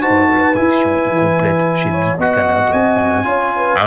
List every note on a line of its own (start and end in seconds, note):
0.00 0.57 D#4
0.00 0.54 F#4
0.00 0.27 C5
0.00 0.54 A5
0.28 1.90 B4
0.54 2.17 E4
0.54 1.10 E4
0.54 2.16 G#5
1.10 2.18 E3
1.90 2.17 C#5
2.17 2.72 B3
2.17 3.24 F#4
2.17 3.25 D#5
2.17 2.72 F#5
2.72 3.24 C4
2.72 3.79 G#5
3.24 3.78 C#4
3.24 3.78 F4
3.24 3.54 C#5
3.56 3.79 B4